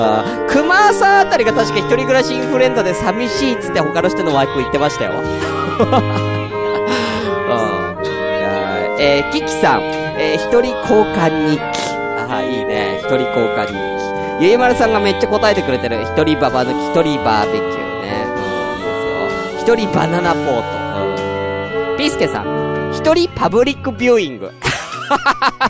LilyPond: <<
  \new Staff \with { instrumentName = "trumpet" } { \time 4/4 \tempo 4 = 83 ais'1 | c''4 cis''8 c''8 ais'2 | gis'4 c''4 d''4 dis''4 | f''4 g''4 gis''8 g''16 gis''16 g''4 |
f''4 dis''4 f''4 g''4~ | g''2. fis''4 | e''4 d''4 e''4 fis''4~ | fis''4 e''2 d''4 | }
  \new Staff \with { instrumentName = "horn" } { \time 4/4 f'4 g'4 gis'4 g'4 | gis'2. g'4 | dis'4 gis'2 ais'4 | c''8 ais'4. c''4 ais'4~ |
ais'8 gis'8 g'4 c''4 b'4~ | b'2 a'2~ | a'4 fis'4 a'2~ | a'8 b'16 cis''16 b'4 a'8 g'8 fis'4 | }
  \new Staff \with { instrumentName = "trombone" } { \time 4/4 d'4. dis'8 f'4 dis'4~ | dis'4 cis'8 dis'8 f'4 dis'8 cis'8 | c'4 dis'4 f'4 dis'4~ | dis'8 d'8 dis'2. |
d'4 dis'4 gis'4 d'4~ | d'2 e'4 d'4 | cis'4 d'4 cis'4 d'4~ | d'2 cis'4 a4 | }
  \new Staff \with { instrumentName = "tuba" } { \time 4/4 ais8 a8 g4 d4 dis4 | gis8 g8 f8 dis8 cis4 dis4 | gis,4 gis4 g8 f8 g4 | gis8 ais8 dis4 gis4 dis4 |
ais4 c'8 ais8 gis4 g4~ | g2 cis'4 d'4 | a4 b4 a8 g8 fis8 e8 | d4 g4 a4 d4 | }
>>